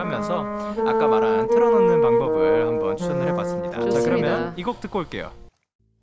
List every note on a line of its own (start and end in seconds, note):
0.00 0.75 G#3
0.75 1.47 A3
1.47 2.22 A#3
2.22 2.97 D#3
2.98 3.73 F3
3.74 4.49 A#2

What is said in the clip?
하면서 아까 말한 틀어놓는 방법을 한번 추천을 해봤습니다. 자 좋습니다. 그러면 이 곡 듣고 올게요.